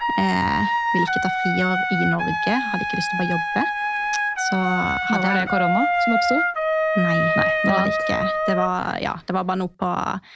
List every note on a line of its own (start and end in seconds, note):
0.00 1.07 A#5
1.07 2.16 F#5
2.18 4.36 G#5
4.36 5.45 F#5
5.46 6.55 F5
6.55 8.73 D#5